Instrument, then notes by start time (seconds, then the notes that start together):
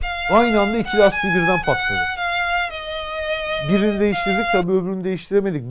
violin
0.02 F5
0.85 F#5
1.11 G#5
1.63 F#5
2.17 F5
2.70 D#5
4.11 F5